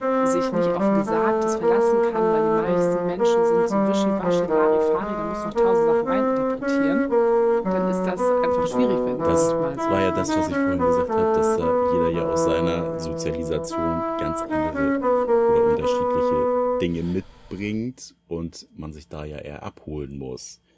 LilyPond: \new Staff \with { instrumentName = "bassoon" } { \time 4/4 \tempo 4 = 114 c'4 f8 g8 a4 ais4 | a4 f4 ais4 g4 | f8 dis4 gis4 ais4 c'8~ | c'8 cis'4 ais4 fis4 b8~ |
b8 b,4 e4 e'4 dis'8 | cis'8 b8 a4 b4 e4~ | e2 e'4. dis'8 | cis'8 b8 ais4 b2 | }